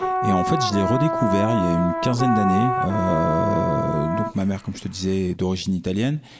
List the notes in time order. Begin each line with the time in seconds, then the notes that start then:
0.00 F#4
0.71 E4
2.18 F#4
2.88 E4